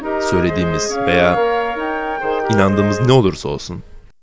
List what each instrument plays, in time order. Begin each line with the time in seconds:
0.00 bassoon D#4, clarinet G4, oboe A#4, flute D#5
0.45 bassoon G#3, clarinet G#4, oboe C5
0.88 bassoon C#4, oboe C#5, flute F5
1.33 bassoon A#3, clarinet A#4
1.75 bassoon D#4, flute G5
2.20 bassoon D#3, clarinet G#4, oboe C5
2.42 clarinet G4, oboe A#4
2.64 bassoon G#3, clarinet G#4, oboe C5, flute D#5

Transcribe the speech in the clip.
söylediğimiz veya inandığımız ne olursa olsun,